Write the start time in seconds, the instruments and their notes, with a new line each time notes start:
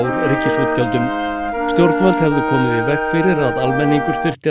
0.00 bassoon C4, clarinet D#4, oboe G4, flute D#5
0.43 bassoon A#3
0.79 bassoon G#3, oboe C5, flute F5
1.52 bassoon A#3, clarinet D4, oboe A#4
2.29 bassoon D#3, clarinet D#4, flute G5
3.56 clarinet A#3, oboe G4